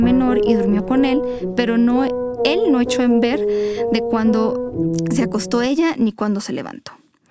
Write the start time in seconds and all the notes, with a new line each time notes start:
0.01 F#3
0.26 G#3
0.46 A#3
0.70 F#3
0.93 B3
1.40 F#3
1.91 B3
2.36 A#3
2.86 B3
3.08 A#3
3.32 G#3
3.76 A#3
4.25 B3
4.75 E3
5.18 F#3